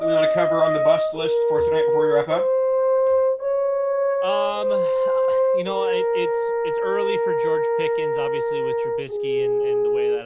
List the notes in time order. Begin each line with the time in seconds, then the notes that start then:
0.00 D#5
1.14 A#4
2.28 C5
3.39 C#5
4.54 C5
5.66 A#4
9.08 G#4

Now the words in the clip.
we want to cover on the bust list for tonight before we wrap up? Um, you know, it, it's it's early for George Pickens, obviously with Trubisky and and the way that